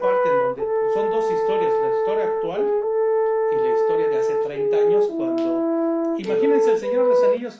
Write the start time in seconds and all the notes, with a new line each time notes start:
0.00 B4
0.58 A4
2.54 G#4
2.82 A4
4.53 G#4
5.08 E4
6.24 A4
6.81 B4